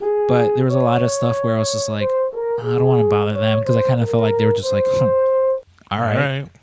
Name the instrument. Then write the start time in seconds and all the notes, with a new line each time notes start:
horn
0.00 G#4
0.67 C#5
1.98 C5
2.33 A#4
2.62 G#4
3.32 C#5
3.65 C5
3.98 A#4
4.62 C5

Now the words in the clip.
But there was a lot of stuff where I was just like, I don't want to bother them because I kind of felt like they were just like, hmm, all right.